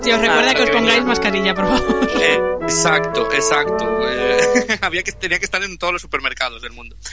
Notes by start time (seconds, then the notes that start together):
0.00 C#4 E4 G#4 E5
0.25 B3 D#4
0.53 A3 C#4 C#5
0.79 G#3 B4
1.02 F#3 A4 F#5
1.29 G#4 E5
1.55 B3 D4 F#4 D5
1.82 A3 C#4
2.08 G#3 B3 E4
2.31 F#3 F#4
2.58 E3 E4 G#4 E5
2.84 D5
3.11 A3 A4 C#5
3.63 F#3 A3 D5
4.14 G#3 B3 B4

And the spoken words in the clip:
Y os recuerda que os pongáis mascarilla, por favor. Exacto, exacto. Eh, había que, tenía que estar en todos los supermercados del mundo.